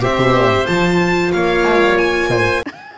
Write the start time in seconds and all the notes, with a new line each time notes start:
0.00 C4 G4 C5 E5
0.65 F3 F4 A5
1.32 A#3 C#5 F5
1.97 G#5
2.29 C5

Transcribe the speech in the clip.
děkuji a... Ahoj. Čau.